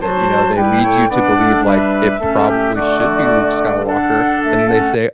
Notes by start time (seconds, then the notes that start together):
0.00 F#3 F#4 C5 A5
0.55 G3 E4 B4 G5
0.82 A3 C#5
1.08 B3 D4 D5 F#5
1.37 A3
1.64 G3 B4 E5
2.19 A3 C#4 A4
2.48 G4
2.75 D3 A3 F#4 D5
3.85 D4 A4 F#5
4.43 A3 E5
4.66 C#4 F#5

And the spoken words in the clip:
it. You know, they lead you to believe like it probably should be Luke Skywalker, and they say,